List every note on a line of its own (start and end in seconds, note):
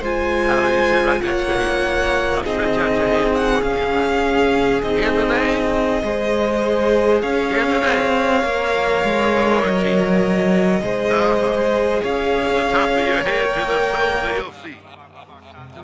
0.00 1.21 G#3
0.00 2.41 F4
0.00 1.20 C5
0.00 1.22 G#5
1.22 2.42 A#3
1.22 2.43 C#5
1.22 2.42 F#5
2.41 3.61 C4
2.41 3.61 D#4
2.41 6.03 G#4
2.41 3.35 D#5
3.35 3.62 F#5
3.61 4.81 C#4
3.61 4.82 C#4
3.61 4.82 F5
4.82 6.02 C4
4.82 6.02 D#4
4.82 7.21 D#5
6.02 7.23 G#3
6.02 8.42 G#4
6.02 7.21 C5
7.21 7.83 C#4
7.21 10.81 C#5
7.21 9.61 F5
7.84 8.43 C4
8.42 9.03 A#3
8.42 10.81 A#4
9.03 9.63 G#3
9.63 10.81 F#3
9.63 12.03 D#5
10.81 12.01 G#3
10.81 13.21 G#4
10.81 12.03 C5
12.03 13.23 C#4
12.03 14.42 C#5
12.03 13.23 F5
13.22 14.42 A#3
13.22 14.42 A#4
13.22 14.42 G5